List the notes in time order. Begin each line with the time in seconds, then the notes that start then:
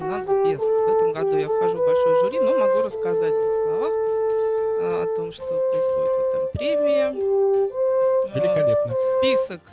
0.00 F#4
0.26 G4
0.58 A4
1.17 G4
1.46 A4
1.75 B4
2.31 C5
2.90 A4
5.38 C5
6.56 D5
7.13 G4
7.70 C5
8.31 D5
8.89 C5